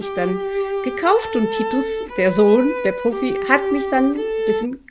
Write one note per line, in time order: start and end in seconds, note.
0.00 1.03 G4
1.03 2.07 A4
2.09 3.10 B4
3.10 4.14 G4
4.16 4.66 A4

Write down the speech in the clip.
ich dann gekauft. Und Titus, der Sohn, der Profi, hat mich dann ein bisschen